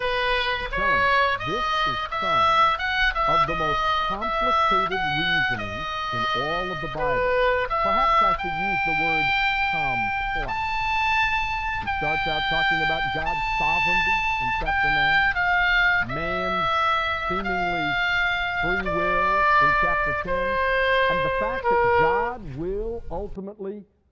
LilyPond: \new Staff \with { instrumentName = "oboe" } { \time 4/4 \tempo 4 = 86 b'4 cis''4 dis''4 e''4 | fis''8 e''8 dis''4 e''4 fis''4 | dis''2 b'4 e''4 | g''2. a''4~ |
a''4 g''2 a''4~ | a''4 g''4 f''4 e''4~ | e''4 f''2 d''4~ | d''4 c''2 ais'4 | }